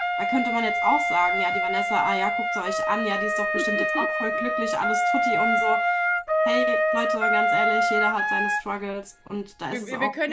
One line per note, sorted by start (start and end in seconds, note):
0.00 2.64 F5
2.64 4.80 D#5
4.81 6.25 F5
6.27 7.20 D#5
7.20 8.16 F5
8.16 8.64 G#5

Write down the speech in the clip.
da könnte man jetzt auch sagen, ja, die Vanessa, ah ja, guckt sie euch an, ja, die ist doch bestimmt jetzt auch voll glücklich, alles tutti und so. Hey, Leute, ganz ehrlich, jeder hat seine Struggles und da ist wir, es wir können